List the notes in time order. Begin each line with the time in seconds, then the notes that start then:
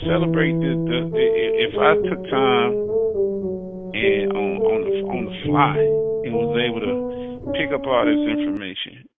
0.01 E3
1.11 A3
1.73 G#3
2.01 F#3
2.30 G#3
2.87 A3
3.14 G3
3.41 F#3
4.01 G3
4.57 A3
4.84 G3
5.11 F#3
5.44 D3
5.73 A3
6.30 A#3
6.84 B3
7.45 C#4
8.00 D4